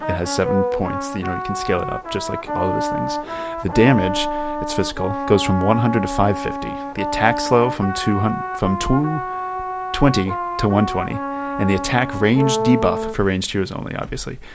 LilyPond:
\new Staff \with { instrumentName = "trombone" } { \time 4/4 \tempo 4 = 146 dis'8 cis'8 b4 cis'4 fis'4~ | fis'4 e'4 d'2 | e'4 d'2. | cis'1~ |
cis'4 d'2 fis'4~ | fis'4 f'4 fis'2~ | fis'4 f'4 fis'4 cis'4~ | cis'2 a2 | }